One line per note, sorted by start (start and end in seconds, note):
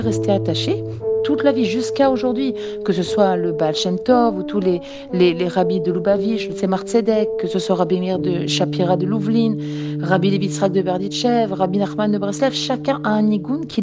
0.00 0.99 A2
1.00 2.02 A3
2.03 3.05 G#3
3.05 4.07 A3
4.10 4.58 D4
4.58 5.09 C#4
5.09 5.59 B3
5.59 6.10 A3
6.11 7.11 G3
7.11 8.13 A3
8.14 13.73 D3